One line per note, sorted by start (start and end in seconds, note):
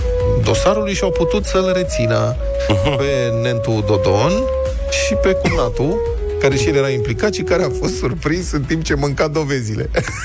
0.00 0.43 B4
0.43 0.90 C#5
0.95 1.42 B4
1.44 1.88 C#5
1.88 2.36 D#5
2.37 3.80 C#5
3.80 4.75 C5
4.75 5.47 C#5
5.48 5.72 B4
5.72 6.17 A#4
6.17 7.12 G#4
7.13 8.08 F#4